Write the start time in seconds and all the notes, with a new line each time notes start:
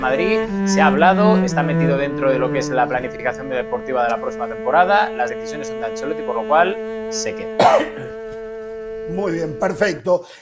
0.00 A3
0.48 G3
0.99 F#3
1.48 E3
1.97 D3
3.00 A3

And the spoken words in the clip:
Madrid. Se ha hablado, está metido dentro de lo que es la planificación deportiva de la próxima temporada. Las decisiones son de Ancelotti, por lo cual se queda. Muy bien, perfecto.